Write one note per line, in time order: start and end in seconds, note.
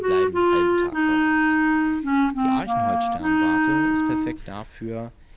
0.00 0.29 F#4
0.32 0.90 F4
0.91 2.02 D#4
2.02 2.31 C#4
2.33 2.62 C4
2.65 3.19 A#3
3.19 4.35 D#4